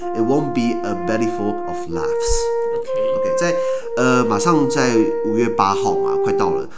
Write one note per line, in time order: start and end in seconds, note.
0.00 1.90 F4
1.91 2.86 A#4
2.86 3.81 C5
3.81 5.69 A#4
5.69 6.65 G4